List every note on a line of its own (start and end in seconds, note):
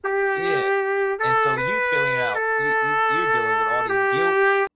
0.04 1.19 G4
1.19 1.56 A4
1.56 2.34 B4
2.34 3.89 A4
3.89 4.67 G4